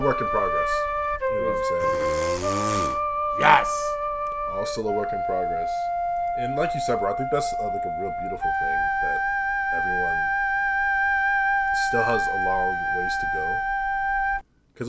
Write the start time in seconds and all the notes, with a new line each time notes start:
0.00 D5
1.20 C5
2.41 D5
4.79 F5
8.39 G5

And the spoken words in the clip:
work in progress. You know what I'm saying? yes. All still a work in progress, and like you said, bro, I think that's uh, like a real beautiful thing that everyone still has a long ways to go. Because